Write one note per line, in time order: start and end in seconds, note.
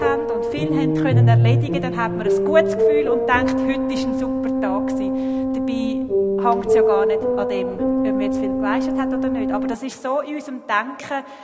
0.00 0.55 A#3
0.57 1.10 D#3
1.10 1.65 A#2
1.68 2.23 F3
2.23 2.76 G3
2.76 3.04 A3
3.05 3.33 A#3
3.34 6.08 C4
6.08 6.64 G3
6.64 7.20 A3
7.20 7.76 B3
7.78 9.72 C4